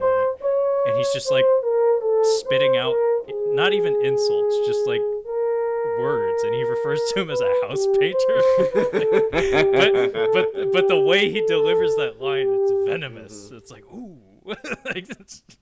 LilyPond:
\new Staff \with { instrumentName = "horn" } { \time 4/4 \tempo 4 = 148 c''4 cis''2 c''4 | ais'4 a'4 c''4 ais'4 | gis'1~ | gis'4 ais'2.~ |
ais'2 b'4 g'4 | c''4. b'8 a'4 g'4~ | g'4 a'4 g'2 | a'2 g'2 | }